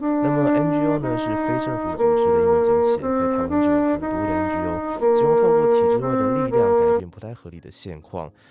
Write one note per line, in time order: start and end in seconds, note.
0.00 1.00 D4
1.01 1.97 D#4
1.97 2.97 A#3
3.01 3.49 C4
3.49 3.99 D4
4.00 5.00 D#4
5.00 6.00 A#3
6.00 6.50 C4
6.50 7.00 A#3